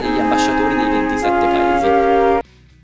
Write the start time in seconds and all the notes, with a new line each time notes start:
0.00 C4 D#4 G#4 G#5
1.20 C#4 F4 F5
1.79 G4 A#4